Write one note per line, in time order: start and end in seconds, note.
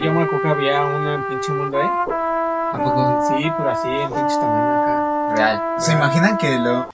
0.00 1.71 G4
1.73 2.07 F4
2.09 2.76 E4
2.76 3.42 D4
3.42 4.11 E4
4.13 5.50 D4
5.50 6.87 E4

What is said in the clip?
yo me acuerdo que había uno en pinche mundo, ¿eh? ¿A poco? Mm, Sí, pero así en pinche tamaño acá. Real. ¿Se imaginan que lo...